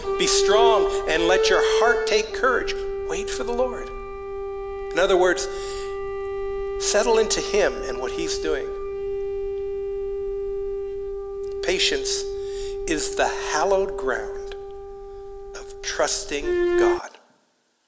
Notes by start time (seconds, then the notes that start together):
0.03 G4
1.13 A4
2.28 G4
16.43 F4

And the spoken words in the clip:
be strong, and let your heart take courage. Wait for the Lord. In other words, settle into Him and what He's doing. Patience is the hallowed ground of trusting God